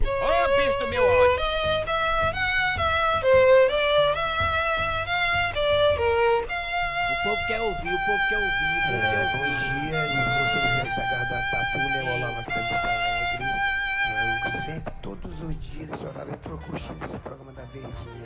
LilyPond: \new Staff \with { instrumentName = "violin" } { \time 4/4 \tempo 4 = 130 cis''2 b'4 dis''4 | e''4 fis''4 e''4 c''4 | d''4 e''2 f''4 | d''4 ais'4 f''2~ |
f''4 g''2.~ | g''4. f''2 g''8~ | g''2. f''4~ | f''4 g''2. | }